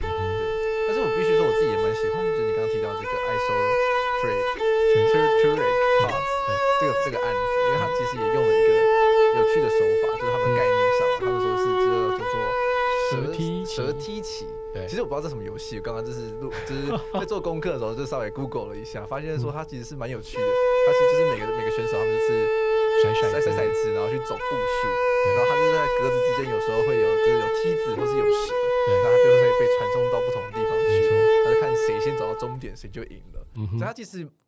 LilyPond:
\new Staff \with { instrumentName = "violin" } { \time 4/4 \tempo 4 = 59 a'2. b'4~ | b'8 a'4 b'8 cis''4 b'4 | a'2 b'4 fis'4 | b'4 a'2.~ |
a'1 | b'4 a'2. | b'2 a'4. gis'8 | b'2 a'2 | }